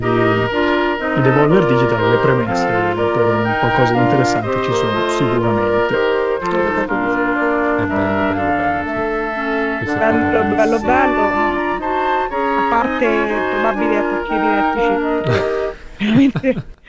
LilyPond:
<<
  \new Staff \with { instrumentName = "flute" } { \time 4/4 \tempo 4 = 122 dis''4 ais'4 dis''4 d''4 | c''4 f''4 d''4 g''4 | f''4 dis''2 d''4 | c''2 ais'4 d''4 |
e''4 f''4 e''2 | fis''2 a''4. ais''8 | a''4 ais''4 gis''2~ | gis''4 g''4 f''8 dis''4. | }
  \new Staff \with { instrumentName = "oboe" } { \time 4/4 ais'2~ ais'8 a'8 ais'4~ | ais'4 a'4 ais'2~ | ais'4 c''2 ais'4~ | ais'4 a'4 f'2 |
ais'4 a'2.~ | a'2 d''2 | c''4 cis''4 dis''8 cis''8 c''4 | ais'1 | }
  \new Staff \with { instrumentName = "clarinet" } { \time 4/4 g'4 f'4 dis'4 f'4 | g'4 c'8 f'4. dis'4 | f'4 g'4 f'2 | g'4 f'8 dis'8 d'2~ |
d'2. cis'4 | d'2 fis'4 f'4 | fis'4 gis'4 dis'8 f'8 fis'4 | f'4 dis'4 d'4 g'4 | }
  \new Staff \with { instrumentName = "bassoon" } { \time 4/4 dis'4 d'4 c'4 ais4 | dis4 f4 ais4 dis'4 | d'4 c'8 ais8 a4 ais4 | dis4 f4 ais,4 ais4 |
g4 d4 a2 | d2 d'2 | dis'4 cis'4 c'8 cis'8 dis'4 | d'4 dis'4 ais4 dis4 | }
>>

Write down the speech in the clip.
di, di Devolver Digital. Le premesse per un qualcosa di interessante ci sono sicuramente. Credo proprio di sì. È bello, bello, bello, sì. Questo bello, è bello, bello. A parte probabili attacchi epilettici, perché veramente